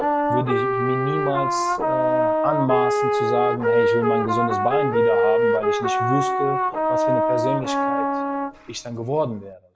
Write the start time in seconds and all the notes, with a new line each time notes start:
0.00 D4
0.47 G4
1.34 F4
1.81 D#4
2.68 G#4
3.62 A#4
4.02 G#4
4.27 F4
4.49 F#4
4.70 G#4
4.92 A#4
5.62 G#4
5.83 F#4
6.74 D#4
7.63 C#4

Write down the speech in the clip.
würde ich mir niemals äh, anmaßen zu sagen, hey, ich will mein gesundes Bein wieder haben, weil ich nicht wüsste, was für eine Persönlichkeit ich dann geworden wäre.